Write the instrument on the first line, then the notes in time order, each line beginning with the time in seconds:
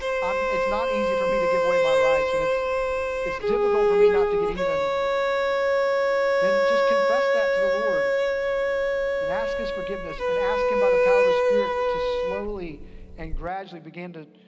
violin
0.00 C5
3.41 G#4
4.56 C#5
10.18 B4